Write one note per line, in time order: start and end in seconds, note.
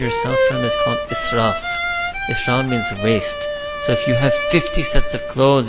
0.01 0.28 A#4
0.28 0.52 C5
0.52 1.05 D5
1.08 1.61 E5
1.61 2.13 F5
2.13 2.66 G5
2.68 2.95 F5
2.95 3.20 D#5
3.20 5.34 D5